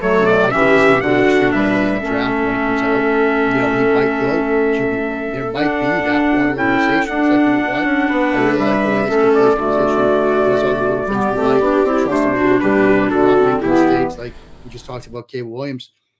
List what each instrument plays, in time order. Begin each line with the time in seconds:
0.00 bassoon F#3, clarinet A3, viola A4, trumpet C#5
0.26 trumpet D5
0.50 bassoon E3, clarinet C#4, viola G4, trumpet E5
1.01 bassoon D3, clarinet D4, viola F#4, trumpet F#5
1.51 bassoon G3, viola B4, trumpet E5
1.99 bassoon A3, clarinet C#4, viola A4
5.55 bassoon D4, clarinet D4, trumpet F#5
6.55 bassoon C#4, clarinet E4, trumpet G5
7.06 clarinet D4, bassoon D4, trumpet F#5
7.83 bassoon C#4
8.08 bassoon B3, viola B4
8.33 bassoon A3
8.58 bassoon G3, trumpet E5
9.06 bassoon A3, clarinet C#4, viola A4
9.34 trumpet D5
9.55 bassoon D3, clarinet A3, viola F#4
11.05 bassoon G3, clarinet B3
11.12 viola G4
11.35 bassoon A3, clarinet C4
11.59 bassoon B3, clarinet D4
11.84 bassoon C4, clarinet E4
12.08 clarinet A3, bassoon D4, trumpet C5
12.34 clarinet D4, viola F#4
12.60 bassoon G3, viola G4, trumpet B4
13.09 bassoon D3, viola F#4, trumpet A4
13.37 clarinet C4
13.60 bassoon E3, clarinet B3, viola E4, trumpet G4